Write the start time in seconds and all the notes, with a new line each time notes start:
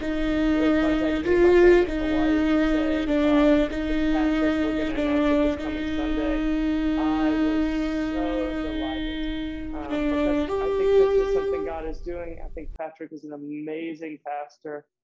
0.00 D#4
1.24 F4
1.86 D#4
3.07 D4
3.70 D#4
4.95 D4
5.57 D#4
9.89 D4
10.48 G4